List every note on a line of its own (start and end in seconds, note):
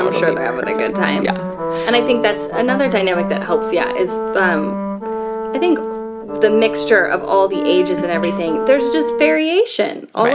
0.00 0.61 E3
0.61 0.91 A3
0.91 1.22 G3
1.26 1.55 F#3
1.55 1.87 E3
1.88 2.50 D3
2.50 2.66 E3
2.66 2.81 G3
2.83 3.13 F#3
3.13 3.45 G3
3.45 3.74 A3
3.74 4.05 B3
4.05 4.37 A3
4.38 4.99 G3
4.99 6.24 A3
6.26 7.50 D3
7.50 8.11 D4
8.11 8.42 G3
8.45 8.75 A3
8.75 9.38 A#3